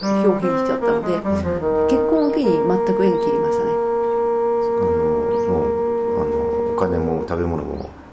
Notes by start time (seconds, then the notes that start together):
0.02 G3
0.41 C4
0.80 A#3
1.01 G#3
1.23 G3
1.43 F3
1.60 D#3
2.42 A#3